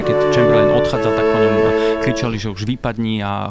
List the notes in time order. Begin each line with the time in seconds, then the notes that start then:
0.00 D3 D4 F#4 D5
0.91 A3 E4 A4 C#5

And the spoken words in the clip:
keď Chamberlain odchádzal, tak po ňom kričali, že už vypadní a